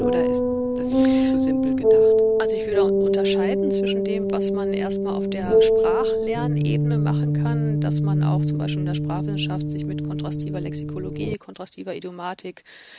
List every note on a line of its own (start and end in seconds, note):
0.00 0.91 B3
0.91 1.82 C4
1.82 2.71 A3
2.71 5.44 G3
5.48 6.34 A3
6.34 11.34 D3